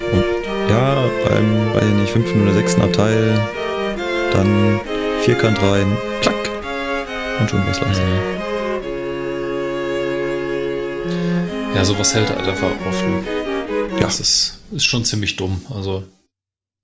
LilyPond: <<
  \new Staff \with { instrumentName = "violin" } { \time 4/4 \tempo 4 = 136 d''4 dis''4 c''4 d''4~ | d''4 c''2 d''4 | dis''4 f''4 cis''4 dis''4 | f''4 dis''2 f''4 |
fis''4 f''4 dis''2 | cis''1~ | cis''2 dis''4 f''4 | fis''4 cis''4 dis''4 b'8 cis''8 | }
  \new Staff \with { instrumentName = "violin" } { \time 4/4 ais'2 c''4. ais'16 a'16 | ais'4 a'2 ais'4~ | ais'4 c''4 ais'4 gis'4~ | gis'8 ais'8 c''2 cis''4 |
dis''4 cis''2 c''4 | gis'1~ | gis'1 | fis'8 gis'8 ais'4 gis'8 g'8 gis'8 ais'8 | }
  \new Staff \with { instrumentName = "viola" } { \time 4/4 f'4 g'4 f'2~ | f'1 | g'4 f'2 dis'4 | f'8 g'8 gis'2.~ |
gis'2 ais'4 gis'8 fis'8 | f'1~ | f'2 c'4 cis'4~ | cis'4 fis'8 e'8 dis'8 cis'8 dis'8 e'8 | }
  \new Staff \with { instrumentName = "cello" } { \time 4/4 ais4 g4 a4 ais4 | ais,4 f2 ais4 | a8 g8 a4 ais4 c'4 | cis'4 gis2 cis'4 |
c'4 cis'4 fis4 gis4 | cis1~ | cis4 f4 gis4 cis'8 b8 | ais8 gis8 fis4 b8 ais8 gis8 fis8 | }
>>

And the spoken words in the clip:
Und ja, beim, weiß ich nicht, fünften oder sechsten Abteil dann Vierkant rein, klack, und schon was leise. Mhm. Ja, sowas hält halt einfach auf, ne? Ja. Das ist, ist schon ziemlich dumm, also.